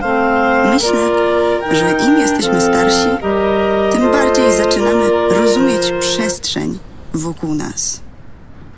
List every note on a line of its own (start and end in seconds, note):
0.00 0.79 A3
0.00 0.83 C4
0.00 0.79 C5
0.00 0.79 F5
0.79 1.58 A#3
0.79 1.63 F4
0.79 2.38 A#4
0.79 1.60 D5
1.60 2.40 D#3
1.60 2.02 D#4
1.60 2.39 G5
2.02 2.42 D4
2.39 3.19 F3
2.39 3.20 C4
2.39 3.18 A4
2.39 3.21 F5
3.20 4.00 G3
3.20 3.99 G4
3.20 3.99 A#4
3.20 4.77 D#5
3.99 4.79 A3
3.99 6.37 F4
3.99 4.78 C5
4.77 5.57 A#3
4.77 6.36 A#4
4.77 5.55 D5
5.55 6.36 F3
5.55 6.34 C5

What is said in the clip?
Myślę, że im jesteśmy starsi, tym bardziej zaczynamy rozumieć przestrzeń wokół nas.